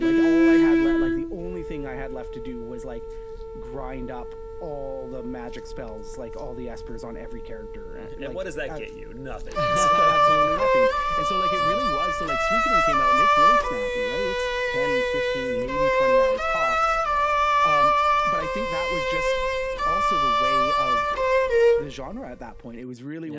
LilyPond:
\new Staff \with { instrumentName = "viola" } { \time 4/4 \tempo 4 = 88 e'2 a'2~ | a'1~ | a'1~ | a'2 d''4. c''8 |
d''2 e''4 d''4 | b'2. c''4 | e''4 d''2 c''4~ | c''4 d''2 c''8 ais'8 | }